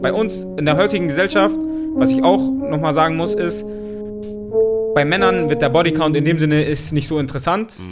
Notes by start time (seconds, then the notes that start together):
0.00 F#3
0.68 C#4
1.31 D#4
1.95 C4
2.58 C#4
3.23 G#3
4.51 A3
5.18 A#3
5.82 D#3